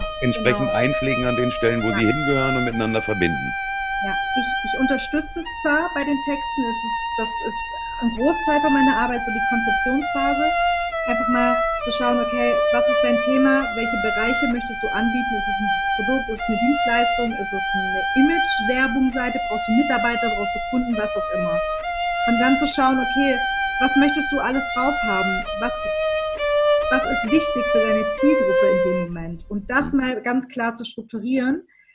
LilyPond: \new Staff \with { instrumentName = "violin" } { \time 4/4 \tempo 4 = 66 dis''2 f''4 g''4~ | g''2 ais''2~ | ais''4 a''4 g''4 f''4 | e''4 d''2 f''4 |
g''2 f''4 g''4~ | g''4 f''2 dis''4 | f''4 g''2 f''4 | dis''4 d''8 dis''16 f''16 d''4 c''4 | }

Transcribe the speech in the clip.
du entsprechend genau. einpflegen an den Stellen, wo ja. sie hingehören und miteinander verbinden. Ja, ich, ich unterstütze zwar bei den Texten, ist, das ist ein Großteil von meiner Arbeit, so die Konzeptionsphase. Einfach mal zu schauen, okay, was ist dein Thema, welche Bereiche möchtest du anbieten? Ist es ein Produkt, ist es eine Dienstleistung, ist es eine Image-Werbung-Seite, brauchst du Mitarbeiter, brauchst du Kunden, was auch immer. Und dann zu schauen, okay, was möchtest du alles drauf haben? Was, was ist wichtig für deine Zielgruppe in dem Moment? Und das mal ganz klar zu strukturieren.